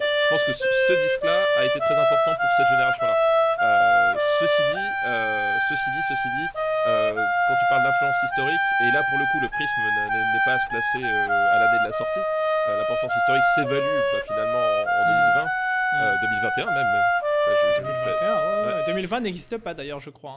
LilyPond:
\new Staff \with { instrumentName = "clarinet" } { \time 4/4 \tempo 4 = 101 d''4 c''4 d''4 e''4 | f''4 e''4 f''4 d''4 | g''2. dis''4 | f''2 g''2 |
gis''4 g''4 gis''8 g''8 f''4 | dis''2 f''4 cis''4 | dis''4 f''4 fis''2 | f''4 d''4 dis''2 | }